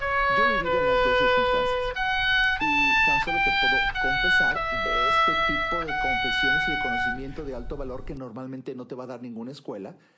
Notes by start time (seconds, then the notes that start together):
0.00 C#5
0.63 B4
1.95 F#5
2.59 A5
3.26 G5
3.94 F#5
4.55 E5
5.87 F#5